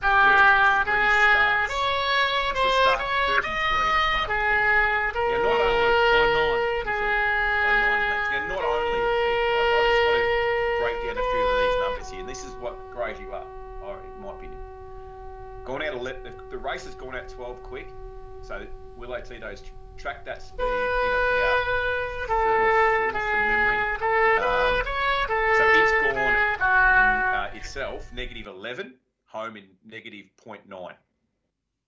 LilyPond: \new Staff \with { instrumentName = "oboe" } { \time 4/4 \tempo 4 = 70 g'4 gis'4 cis''4 c''8 cis''8 | dis''4 gis'4 ais'2 | gis'2 ais'2~ | ais'4 b'4 fis'2~ |
fis'1~ | fis'1 | b'2 a'4 gis'4 | a'8 b'8 cis''8 a'4 gis'8 fis'4 | }